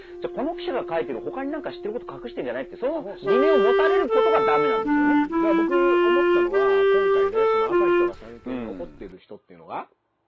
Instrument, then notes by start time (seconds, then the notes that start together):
clarinet
0.00 F4
3.24 G4
4.08 A4
4.85 D4
5.29 E4
5.69 F4
6.50 G4
7.32 A4
7.69 F4